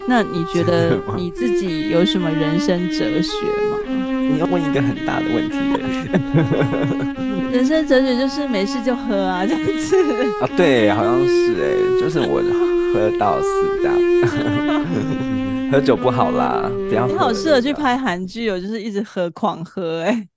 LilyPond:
\new Staff \with { instrumentName = "viola" } { \time 4/4 \tempo 4 = 109 g'2~ g'8 f'8 dis'4 | d'4 dis'4 gis'4 c'4 | cis'4 dis'4 cis'8 c'8 cis'4~ | cis'4 c'4 cis'2~ |
cis'4 dis'4 gis'4 cis'8 dis'8 | f'4 fis'4 f'2 | g'4 f'4 d'4 c'4~ | c'4 b4 g2 | }